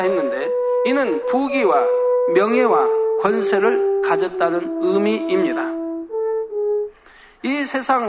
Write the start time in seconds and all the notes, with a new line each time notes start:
0.00 C#5
0.38 B4
1.03 A#4
1.21 B4
1.46 C#5
1.64 B4
2.45 A4
3.26 G4
4.30 F#4
4.50 E4
6.09 A4
6.49 G#4